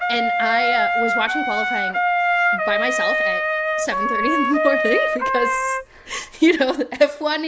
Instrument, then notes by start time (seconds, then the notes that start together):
trumpet
0.00 F5
1.27 F#5
1.93 F5
2.58 D#5
3.90 C#5
4.53 D#5
5.20 C5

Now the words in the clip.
And I uh, was watching qualifying by myself at 7:30 in the morning because you know F1